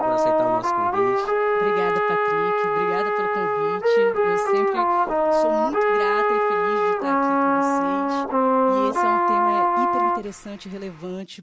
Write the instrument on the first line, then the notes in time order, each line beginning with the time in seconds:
trombone
0.00 D#4
0.62 F4
0.93 G4
1.27 G#4
3.81 A#4
4.14 G#4
4.45 G4
4.75 F4
5.08 D#4
5.73 G#4
7.00 C#4
8.30 C4
8.94 F4